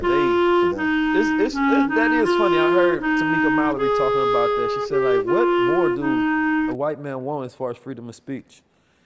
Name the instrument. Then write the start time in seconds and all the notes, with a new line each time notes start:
clarinet
0.01 F4
0.75 D#4
1.51 C#4
1.88 D#4
2.23 F4
2.98 D#4
3.75 G#4
4.89 G4
5.24 F4
5.98 D#4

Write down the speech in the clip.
they. For them. It's, it's, it, that is funny. I heard Tamika Mallory talking about that. She said, like, what more do a white man want as far as freedom of speech?